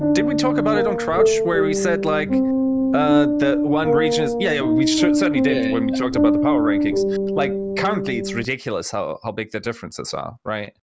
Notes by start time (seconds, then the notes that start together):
0.00 D4
0.73 A#3
1.15 A3
1.52 G3
2.29 C4
3.06 D4
3.83 A#3
4.60 D#4
4.98 D4
5.34 C4
6.14 D4
6.90 G3